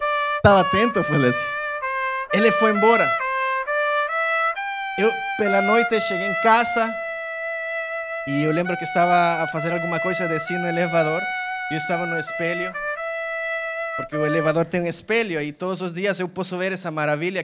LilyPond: \new Staff \with { instrumentName = "trumpet" } { \time 4/4 \tempo 4 = 132 d''4 cis''4 d''2 | c''4 d''4 e''4 c''4 | d''4 e''4 g''2 | f''4 e''4. f''8 e''4~ |
e''2. fis''4~ | fis''4 e''2 fis''4~ | fis''2. e''4 | d''8 e''2~ e''8 d''4 | }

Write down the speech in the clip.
estava atento. Eu falei assim. Ele foi embora. Eu, pela noite, cheguei em casa e eu lembro que estava a fazer alguma coisa, desci no elevador e eu estava no espelho, porque o elevador tem um espelho e todos os dias eu posso ver essa maravilha